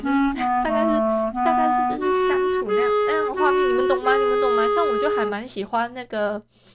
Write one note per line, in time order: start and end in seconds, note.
0.00 0.33 C#4
0.35 0.66 B3
0.66 1.32 A3
1.32 1.97 B3
1.97 2.64 F#4
2.65 3.32 G#4
3.33 4.00 F#4
4.01 5.33 G#4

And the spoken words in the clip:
就是大概是大概是就是相处那样那样的画面，你们懂吗？你们懂吗？像我就还蛮喜欢那个